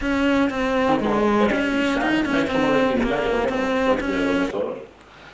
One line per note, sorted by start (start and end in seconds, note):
0.01 0.50 C#4
0.50 1.00 C4
1.00 1.50 G#3
1.51 2.01 C#4
2.01 2.25 D#4
2.25 2.47 C#4
2.47 2.97 C4
3.03 3.48 A#3
3.48 3.98 C4
4.00 4.50 C#4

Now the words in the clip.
που τον έπεισαν να εξομολογηθεί, μιλάει για τον κόσμο φυσικά, όχι για τον μεστόρος,